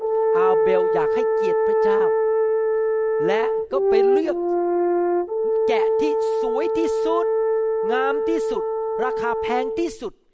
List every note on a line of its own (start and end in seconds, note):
0.00 3.68 A4
3.71 4.23 G4
4.24 5.28 F4
5.28 10.01 A4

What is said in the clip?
อาเบลอยากให้เกียรติพระเจ้าและก็ไปเลือกแกะที่สวยที่สุดงามที่สุดราคาแพงที่สุด